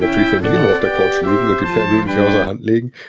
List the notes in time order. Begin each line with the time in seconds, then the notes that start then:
0.00 C#4 E4 E5 G5
0.40 D4 A4 D5 F#5
0.63 C4
0.82 B3 G4 G5
1.23 C4 C5 E5
1.63 F3 F4 A5
1.89 E4
2.05 G3 D4 B4 G5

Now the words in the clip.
Natürlich, wenn wir Genau. nur auf der Couch liegen und die Fernbedienung nicht außer Hand legen,